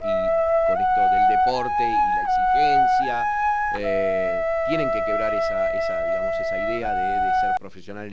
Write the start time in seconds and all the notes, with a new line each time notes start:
0.00 E5
0.75 F#5
1.52 G#5
2.25 F#5
3.01 G#5
3.82 E5
6.81 F#5